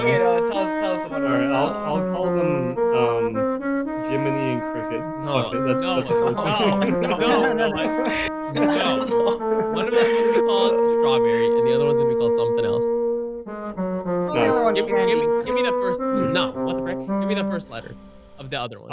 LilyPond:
\new Staff \with { instrumentName = "bassoon" } { \time 4/4 \tempo 4 = 109 ais4 dis'4 cis'4 gis8 fis8 | f4 ais4 c'8 cis'8 dis'4~ | dis'2 c'4 ais8 gis8 | g8 f8 dis4 dis'4. d'8 |
c'8 ais8 a4 ais2~ | ais1~ | ais8 gis8 fis8 f8 dis4 ais4 | b4 c'4 c4 g4 | }